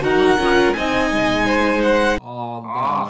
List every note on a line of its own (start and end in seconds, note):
0.00 0.37 D#4
0.00 0.36 F#4
0.00 0.76 A#4
0.00 0.73 F#5
0.37 0.73 C#4
0.37 0.75 F4
0.73 1.11 C4
0.73 2.18 D#4
0.73 1.45 D#5
0.73 1.81 G#5
1.11 2.18 G#3
1.45 2.17 C5
1.82 2.18 F#5